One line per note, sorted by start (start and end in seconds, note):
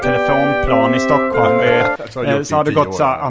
0.00 0.67 B3
0.00 1.30 G4
0.00 0.66 D5
0.00 0.67 G5
0.66 1.31 C4
0.66 1.96 C5
0.66 1.32 E5
1.31 1.96 A3
1.31 1.66 C4
1.31 1.96 F5
1.67 1.96 D4